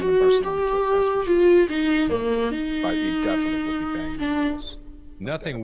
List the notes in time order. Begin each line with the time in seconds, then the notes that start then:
0.00 F#4
0.43 G4
1.26 F4
1.69 D#4
2.10 A#3
2.51 D#4
4.18 D4